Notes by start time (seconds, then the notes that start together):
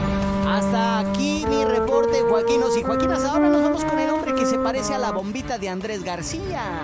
0.00 G3
1.40 A3
1.90 A#3
2.82 C4
3.32 D4
3.77 D#4
4.25 C4
4.74 G#3